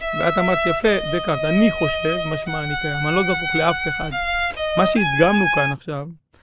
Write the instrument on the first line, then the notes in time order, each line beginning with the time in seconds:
violin
0.00 E5
0.83 D#5
2.45 F#5
4.11 F5
4.56 D#5
4.95 G#5